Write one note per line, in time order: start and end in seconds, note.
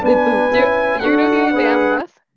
0.00 0.52 B3
0.00 0.50 D4
0.00 0.99 B4
0.00 0.99 G#5
0.51 1.02 C#4
0.51 1.01 E4
0.99 2.01 D4
0.99 1.53 F#4
0.99 1.49 A4
0.99 1.99 F#5
1.50 2.01 G#4
1.50 2.00 B4